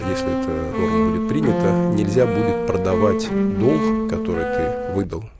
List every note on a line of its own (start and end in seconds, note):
0.00 0.72 C4
0.72 1.44 A3
1.46 2.18 F3
2.19 2.89 A#3
2.89 3.25 A3
3.26 3.61 G3
3.61 4.33 A3
4.33 5.04 B3